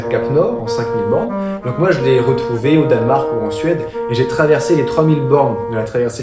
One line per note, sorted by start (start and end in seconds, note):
0.00 0.63 A#2
0.65 1.27 A#3
1.27 1.60 G3
1.60 1.93 G#3
1.98 2.61 A#3
2.61 3.91 D#3
3.92 5.88 A#3